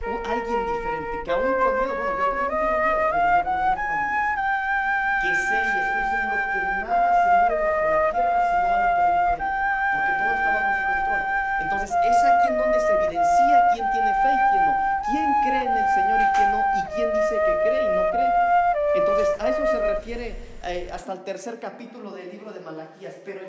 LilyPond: \new Staff \with { instrumentName = "flute" } { \time 4/4 \tempo 4 = 96 ais'2 c''4 cis''4 | dis''4 f''8 fis''8 gis''4 g''4~ | g''2. f''4 | dis''4 f''2 g''4~ |
g''2. f''4 | dis''4 f''4 g''2 | gis''4 g''2 dis''4~ | dis''4 f''4 d''4 dis''4 | }